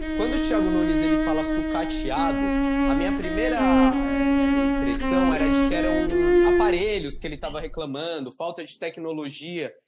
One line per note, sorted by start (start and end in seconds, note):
0.00 2.14 D#4
2.14 3.21 C#4
3.22 3.56 D#4
3.56 3.92 C4
3.92 4.99 C#4
5.00 5.36 C4
5.37 5.71 C#4
5.71 6.07 D#4
6.10 6.81 F4